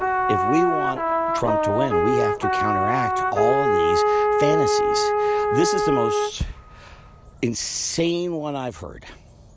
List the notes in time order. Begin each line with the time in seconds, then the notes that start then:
0.00 F#4
0.95 E4
1.45 D#4
1.90 G#4
2.41 F#4
3.35 G#4